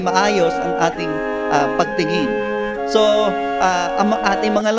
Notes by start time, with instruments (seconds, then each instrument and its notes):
0.00 cello A#3, horn C#4, clarinet A#4, flute F#5
0.88 horn D#4, flute G#5
0.94 cello C4, clarinet G#4
1.83 cello G#3, horn G#4, clarinet C5
2.75 cello C#4, clarinet C#5, flute F5
3.69 cello A#3, horn C#4, flute F#5
4.12 horn D#4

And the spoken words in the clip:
maayos ang ating ah, pagtingin. So, ah, ang ating mga